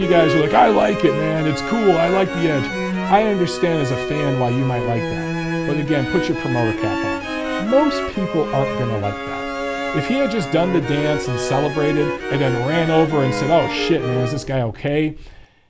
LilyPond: <<
  \new Staff \with { instrumentName = "violin" } { \time 4/4 \tempo 4 = 133 cis''4 dis''2 f''4~ | f''4 fis''4. dis''16 e''16 dis''4~ | dis''2. gis''4~ | gis''4 fis''4 gis''4 a''4 |
gis''8 fis''8 e''4 dis''2 | f''1 | fis''4 gis''2 fis''4~ | fis''4 f''2 dis''4 | }
  \new Staff \with { instrumentName = "violin" } { \time 4/4 gis'2 c''4 cis''4~ | cis''2 b'8 ais'8 b'4~ | b'1~ | b'2. cis''4 |
dis''4 cis''4 c''2 | cis''2.~ cis''8 b'8 | ais'4 dis''4 cis''8 b'8 ais'4 | dis''8 cis''8 b'4 ais'8 gis'8 g'4 | }
  \new Staff \with { instrumentName = "viola" } { \time 4/4 f'4 dis'4 gis'2~ | gis'4 cis'4 fis'2~ | fis'2. e'4~ | e'4 dis'4 e'2 |
dis'4 e'8 fis'8 gis'2~ | gis'1 | fis'2 f'4 fis'8 f'8 | dis'2 d'4 ais4 | }
  \new Staff \with { instrumentName = "cello" } { \time 4/4 cis'4 c'4 gis4 cis'4~ | cis'8 b8 ais8 gis8 fis4 b4~ | b2 b,4 e4~ | e4 b4 e'8 dis'8 cis'4 |
c'4 cis'4 gis2 | cis'2. cis4 | dis'8 cis'8 b4 cis'4 dis'8 cis'8 | b8 ais8 gis4 ais4 dis4 | }
>>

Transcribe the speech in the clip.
you guys are like, I like it, man. It's cool. I like the edge. I understand as a fan why you might like that. But again, put your promoter cap on. Most people aren't going to like that. If he had just done the dance and celebrated and then ran over and said, Oh shit, man, is this guy okay?